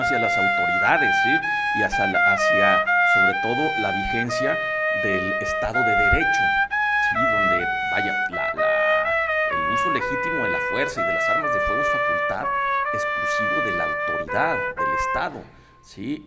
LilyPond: \new Staff \with { instrumentName = "trumpet" } { \time 4/4 \tempo 4 = 126 f''2 g''4 gis''4 | g''8 f''8 dis''4 f''4 g''4~ | g''4 dis''2. | f''4 g''4 gis''4 e''4 |
fis''4. e''8 dis''4 e''8 dis''8 | cis''4 b'2 e''4 | d''2 cis''4 d''4~ | d''2 b'4 c''4 | }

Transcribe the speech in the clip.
hacia las autoridades y hacia, sobre todo, la vigencia del Estado de Derecho, ¿sí? donde, vaya, la el uso legítimo de la fuerza y de las armas de fuego es facultad exclusivo de la autoridad, del Estado. ¿sí?